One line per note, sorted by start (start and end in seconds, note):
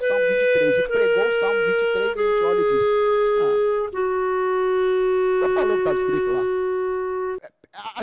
0.00 0.87 B4
0.89 2.15 A#4
2.15 3.89 G#4
3.92 7.38 F#4